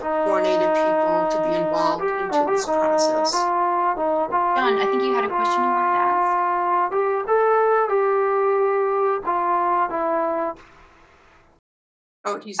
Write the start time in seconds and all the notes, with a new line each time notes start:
0.00 D#4
1.98 G4
2.30 D4
2.46 G4
2.66 D#4
3.31 F4
3.96 D#4
4.31 F4
4.62 G4
5.28 F4
6.91 G4
7.27 A4
7.89 G4
9.25 F4
9.89 E4